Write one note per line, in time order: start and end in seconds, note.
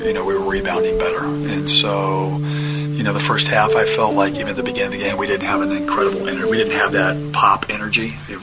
0.00 0.23 A3
0.25 0.71 G3
0.73 1.17 A3
1.17 3.62 D3
3.63 4.07 A3
4.07 4.31 D4
4.32 4.55 C#4
4.55 5.02 B3
5.02 5.48 C#4
5.50 5.95 D4
5.95 6.41 G3
6.41 6.88 A3
6.88 7.35 D3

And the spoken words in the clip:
you know, we were rebounding better. And so, you know, the first half, I felt like even at the beginning of the game, we didn't have an incredible energy. We didn't have that pop energy. It